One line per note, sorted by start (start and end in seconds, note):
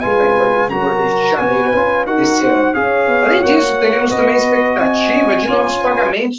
0.00 0.70 G#3
0.00 0.70 F4
0.00 0.70 B4
0.00 0.68 G#5
0.69 1.38 F#3
0.69 1.73 F#4
0.69 1.39 A#4
0.69 1.37 A#5
1.37 1.72 B3
1.37 2.07 B4
1.37 2.05 G#5
1.73 2.06 C#4
1.73 2.06 F4
2.06 2.74 D#4
2.06 2.74 F#4
2.06 2.40 A#4
2.06 2.74 F#5
2.40 2.74 C5
2.74 3.07 C#4
2.74 3.42 G#4
2.74 4.08 C#5
2.74 3.42 F5
3.07 3.41 B3
3.42 4.11 A#3
3.42 5.46 F#4
3.42 4.10 F#5
4.08 4.78 B3
4.08 4.77 B4
4.08 4.78 D#5
4.78 5.47 C4
4.78 5.47 D#5
4.78 6.12 G#5
5.46 6.12 C#4
5.46 6.12 F4
5.46 5.81 C#5
5.81 6.12 B4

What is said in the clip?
né, que está em vigor desde janeiro desse ano. Né. Além disso, teremos também expectativa de novos pagamentos